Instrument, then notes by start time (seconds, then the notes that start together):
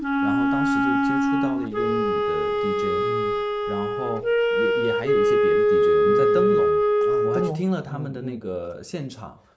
clarinet
0.00 C#4
1.71 G#4
4.22 A#4
5.03 G#4